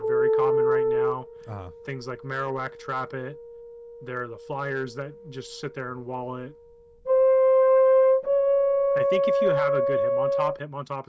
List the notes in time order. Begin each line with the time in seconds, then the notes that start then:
0.00 A4
1.17 A#4
7.05 C5
8.23 C#5